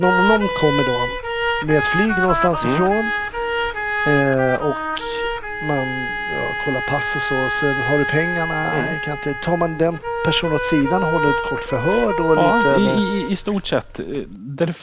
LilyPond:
\new Staff \with { instrumentName = "oboe" } { \time 4/4 \tempo 4 = 144 ais'4 b'2 ais'4 | gis'4 fis'8 e'8 dis'4 gis'4 | ais'4 gis'4. g'8 dis'4 | ais'4 gis'2.~ |
gis'1~ | gis'1 | ais'4 b'4 ais'2 | b'4 ais'2. | }